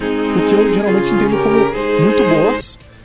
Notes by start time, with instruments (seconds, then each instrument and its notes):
0.00 cello G#3, viola C4, violin D#4 G#4
0.85 cello C#3, viola C#4, violin F4
1.30 violin G4 A#4
1.71 cello G#3, viola D#4, violin G#4 C5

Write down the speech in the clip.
o que eu geralmente entendo como muito boas,